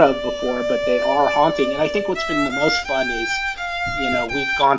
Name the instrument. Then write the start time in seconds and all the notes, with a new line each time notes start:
violin
0.00 D5
2.15 E5
2.50 F5
2.84 G5
3.56 F5
4.28 G5